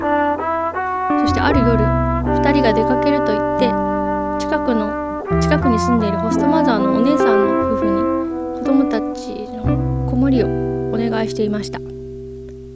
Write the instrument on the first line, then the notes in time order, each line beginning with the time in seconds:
trombone
0.01 D4
0.38 E4
0.74 F#4
1.50 E4
2.25 D4
5.26 G4
5.62 F4
5.99 E4
6.38 D4
6.77 C4
8.26 B3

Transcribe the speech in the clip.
してある夜 2人が出かけると言って 近くの近くに住んでいるホストマザーのお姉さんの夫婦に子供たちの子守りをお願いしていました。